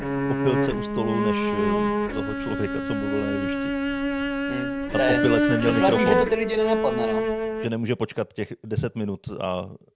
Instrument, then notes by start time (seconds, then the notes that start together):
cello
0.00 C#3
0.70 G#3
2.10 C#4
4.92 D4
5.59 C#4
5.91 B3
6.28 A3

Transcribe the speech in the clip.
opilce u stolu, než eh, toho člověka, co mluvil na jevišti. Hm, A je, opilec neměl je zvláštní, mikrofon, že to ty lidi nenapadne, no. že nemůže počkat těch 10 minut a